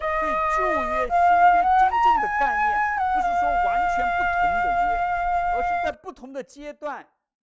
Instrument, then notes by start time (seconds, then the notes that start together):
flute
0.00 D#5
1.09 F5
1.62 F#5
1.91 A#5
2.17 G#5
2.97 F#5
3.22 F5